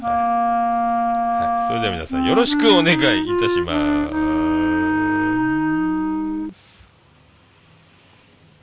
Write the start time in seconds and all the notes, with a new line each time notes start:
0.00 A#3
2.09 C4
2.46 D4
2.86 D#4
3.25 F4
3.68 D4
4.08 D#4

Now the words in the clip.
はい。はい。それでは皆さんよろしくお願いいたします。